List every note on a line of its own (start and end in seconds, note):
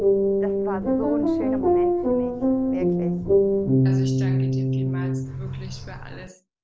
0.00 0.81 G3
0.85 1.02 C4
1.02 1.22 D4
1.23 1.41 E4
1.41 1.61 C4
1.63 2.03 F4
2.03 2.41 B3
2.41 2.80 C4
2.80 3.20 F3
3.28 3.66 G3
3.66 5.27 C3